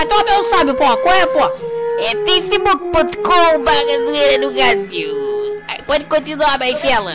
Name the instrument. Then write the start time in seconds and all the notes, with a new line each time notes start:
horn
0.00 A#4
0.69 C5
1.60 A#4
2.09 G#4
2.40 F#4
2.79 F4
3.14 G#4
3.50 A#4
4.17 G#4
4.51 G4
4.91 G#4